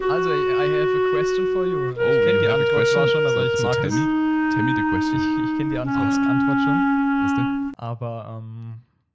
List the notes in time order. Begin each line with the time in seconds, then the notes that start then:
0.00 F#4
1.96 A#4
3.87 D#4
5.82 C#4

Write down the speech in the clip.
Also, I, have a question for you. Oh, ich kenne die Antwort zwar schon, aber so, ich so mag Tammy, das. Tammy the question. Ich, ich kenne die Antwort, Ask. Antwort schon. Was denn? Aber ähm,